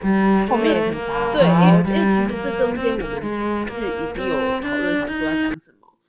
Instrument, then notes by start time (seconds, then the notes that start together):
cello
0.02 G3
0.47 A3
0.92 A#3
1.40 F3
1.84 G3
2.29 A#3
2.76 C4
3.00 A#3
3.21 G#3
3.68 A#3
4.18 C4
4.62 D4
5.07 D#4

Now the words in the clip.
后面也挺长，对，因为因为其实这中间我们是已经有讨论好说要讲什么。